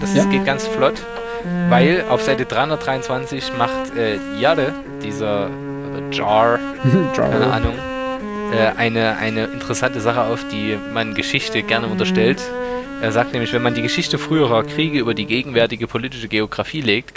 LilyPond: \new Staff \with { instrumentName = "cello" } { \time 4/4 \tempo 4 = 124 g4 a4 ais4 f4 | a4 ais2 c'4 | cis'2 cis2~ | cis4 cis'4 c'4 cis'4 |
c'4 gis4 cis'2~ | cis'2.~ cis'8 a8 | gis8 fis4 b4 cis'4 d'8~ | d'4 d2. | }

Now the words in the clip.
Das ja? geht ganz flott, weil auf Seite 323 macht äh, Jade, dieser oder Jar, Jar. keine Ahnung, eine, eine interessante Sache auf, die man Geschichte gerne unterstellt. Er sagt nämlich, wenn man die Geschichte früherer Kriege über die gegenwärtige politische Geografie legt,